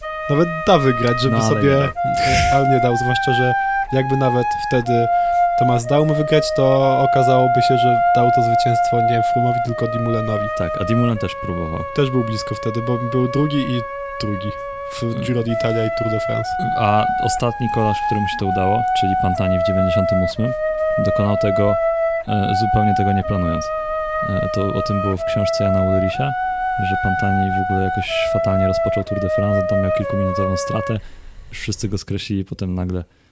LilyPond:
\new Staff \with { instrumentName = "flute" } { \time 4/4 \tempo 4 = 62 dis''2 f''4 g''4 | gis''4 f''4 dis''4 f''4~ | f''2 dis''4. cis''8~ | cis''1 |
e''4 fis''4 gis''4 fis''4 | e''4 dis''4 e''4 fis''4 | dis''2 e''4 fis''4~ | fis''4 e''4 dis''4 cis''4 | }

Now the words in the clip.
nawet da wygrać, żeby no, sobie, nie ale nie dał, zwłaszcza, że jakby nawet wtedy Tomas dał mu wygrać, to okazałoby się, że dał to zwycięstwo nie Frumowi, tylko Dimulenowi. Tak, a Dimulen też próbował. Też był blisko wtedy, bo był drugi i drugi w Giro d'Italia i Tour de France. A ostatni kolarz, któremu się to udało, czyli Pantani w 98, dokonał tego e, zupełnie tego nie planując. E, to o tym było w książce Jana Ulricha, że Pantani w ogóle jakoś fatalnie rozpoczął Tour de France, on tam miał kilkuminutową stratę, wszyscy go skreślili, potem nagle